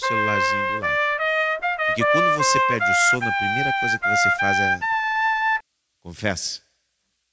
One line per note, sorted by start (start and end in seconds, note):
0.02 0.81 C5
0.81 1.18 D5
1.18 1.58 D#5
1.61 1.78 F5
1.78 1.98 D#5
1.99 2.39 D5
2.39 2.79 C5
2.79 3.19 F5
3.20 4.00 G5
4.01 4.38 F5
4.38 4.78 G5
4.81 5.61 A5